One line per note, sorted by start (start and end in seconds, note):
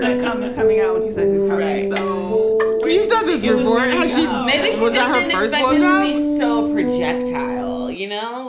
0.00 0.57 B3
0.57 1.14 A3
1.15 2.27 G3
2.27 3.41 A3
3.42 4.53 B3
4.53 5.66 C#4
5.68 6.81 D4
6.81 7.94 B3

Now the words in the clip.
that cum is coming out when he says he's coming. Right. So You've done this think it was before. gonna Has she- go? Maybe she Was just that her didn't first expect it blowjob? to be so projectile, you know?